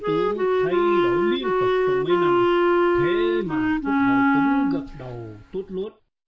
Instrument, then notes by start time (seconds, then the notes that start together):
clarinet
0.00 G#4
0.35 F#4
0.69 F4
1.40 F#4
2.05 F4
3.45 D#4
3.80 C#4